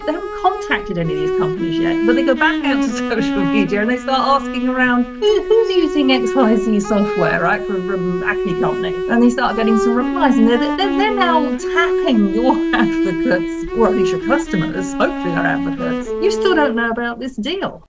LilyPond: \new Staff \with { instrumentName = "viola" } { \time 4/4 \tempo 4 = 114 gis'2 fis'4 e'4~ | e'8 dis'8 cis'8 b8 cis'4 b4~ | b2 fis'2~ | fis'4 gis'4 fis'2~ |
fis'2 g'4 cis'4 | d'8 cis'8 b4 fis'4 e'4~ | e'2 fis'4 e'8 dis'8 | cis'2 b8 a4. | }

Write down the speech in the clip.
They haven't contacted any of these companies yet, but they go back out to social media and they start asking around Who, who's using XYZ software, right, from, from Acme Company. And they start getting some replies. And they're, they're, they're now tapping your advocates, or at least your customers, hopefully they're advocates. You still don't know about this deal.